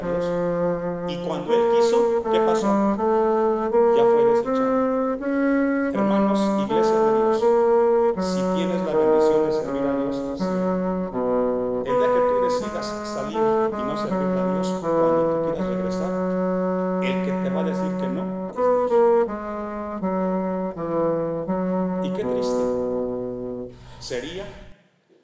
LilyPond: \new Staff \with { instrumentName = "bassoon" } { \time 4/4 \tempo 4 = 81 f2 ais4 a8 g8 | a4 ais4 c'4 cis'4 | g4 a4 ais4 fis4 | dis4 cis4 fis4 b,4 |
b4 gis4 a8 gis8 fis4 | e4 fis2.~ | fis4 b8 ais8 gis4 fis4 | e4 fis4 b,2 | }